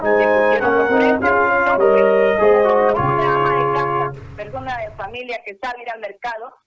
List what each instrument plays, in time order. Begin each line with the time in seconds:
0.00 tuba G#3, trombone D#4, horn C5, trumpet G#5
0.60 tuba A#3, trombone C#4, horn A#4, trumpet F#5
0.89 tuba C4, trombone D#4
1.21 tuba C#4, trombone F4, horn G#4, trumpet F5
1.48 horn C#5
1.76 tuba G3, trombone A#4, trumpet D#5
2.38 tuba G#3, trombone G#4, horn C5
2.64 trombone F#4
2.95 tuba C#3, trombone F4, horn G#4, trumpet C#5